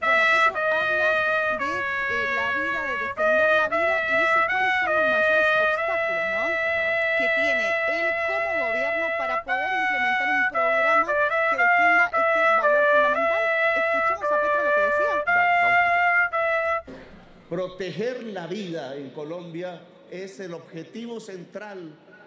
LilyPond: \new Staff \with { instrumentName = "trumpet" } { \time 4/4 \tempo 4 = 114 e''4 dis''2 cis''4~ | cis''2 dis''4 e''4~ | e''8 fis''8. dis''4.~ dis''16 e''4~ | e''1~ |
e''2 fis''2 | e''4 d''8 e''8 f''4 e''4 | d''4 e''2 d''4~ | d''4 f''2 e''4 | }